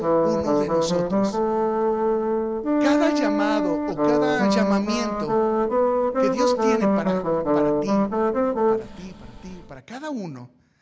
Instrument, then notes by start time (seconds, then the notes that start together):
bassoon
0.00 E3
0.44 D3
0.66 E3
0.88 F3
1.09 G3
1.31 A3
2.63 D4
3.95 D3
4.38 G3
4.85 G#3
5.26 A3
5.68 B3
6.14 C4
6.35 B3
6.56 A3
6.79 G3
7.04 F#3
7.22 E3
7.43 D3
7.85 G3
8.11 A3
8.33 C4
8.54 A3